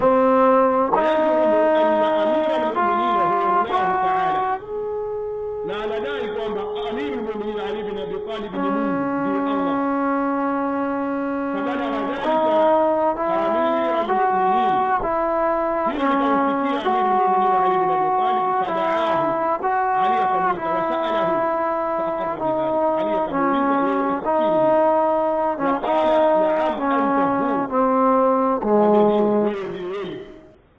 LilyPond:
\new Staff \with { instrumentName = "trombone" } { \time 4/4 \tempo 4 = 65 c'4 dis'2 f'4 | fis'4 gis'2.~ | gis'4~ gis'16 cis'2~ cis'8.~ | cis'4~ cis'16 dis'4 e'4 fis'8.~ |
fis'16 e'4 cis'4 fis'4.~ fis'16~ | fis'16 e'4 fis'4 e'4.~ e'16~ | e'16 dis'4 cis'4 dis'4. cis'16 | dis'4 cis'4 c'4 gis4 | }